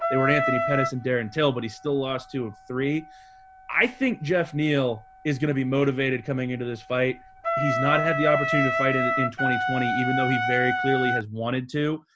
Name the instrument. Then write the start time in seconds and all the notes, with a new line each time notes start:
trumpet
0.00 E5
0.92 F#5
7.44 E5
9.37 F#5